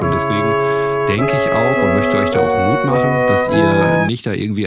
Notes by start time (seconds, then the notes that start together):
0.00 C#3 E4 G#4 C#5
1.17 C#4 G#4 C#5 E5
1.75 B3
2.31 A#3 F#4 F#5
2.89 B3 B4 D#5
3.47 E3 E4 G#5
3.78 D#4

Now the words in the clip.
Und deswegen denke ich auch und möchte euch da auch Mut machen, dass ihr nicht da irgendwie